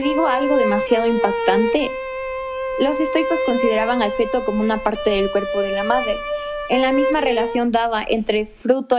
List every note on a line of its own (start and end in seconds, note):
0.00 0.88 C5
0.88 1.77 A#4
1.78 4.91 C5
4.94 6.71 D5
6.71 7.16 C5
7.16 7.61 A#4